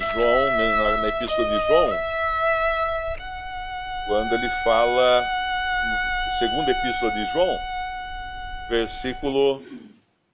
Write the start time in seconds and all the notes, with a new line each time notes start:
0.00 E5
1.27 D#5
1.90 E5
3.18 F#5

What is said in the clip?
João, na, na Epístola de João, quando ele fala, segunda Epístola de João, versículo